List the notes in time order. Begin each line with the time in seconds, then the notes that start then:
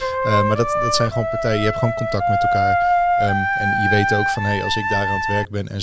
0.00 C5
0.54 D5
1.10 E5
2.18 F5
3.27 G5
4.34 A5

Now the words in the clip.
Uh, maar dat, dat zijn gewoon partijen, je hebt gewoon contact met elkaar. Um, en je weet ook van, hey, als ik daar aan het werk ben en